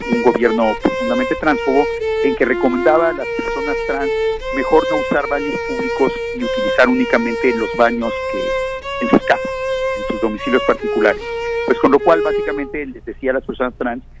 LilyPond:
\new Staff \with { instrumentName = "violin" } { \time 4/4 \tempo 4 = 150 ais'4 a'8 ais'8 c''4. ais'8~ | ais'4 a'4 f'2 | ais'2 a'4 c''4~ | c''4 ais'2. |
c''4 ais'2. | c''2 cis''4 c''4~ | c''2 cis''4 gis'4 | ais'2 gis'2 | }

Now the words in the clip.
gobierno profundamente transfobo, en que recomendaba a las personas trans mejor no usar baños públicos y utilizar únicamente los baños que en sus casas, en sus domicilios particulares, Pues con lo cual básicamente les decía a las personas trans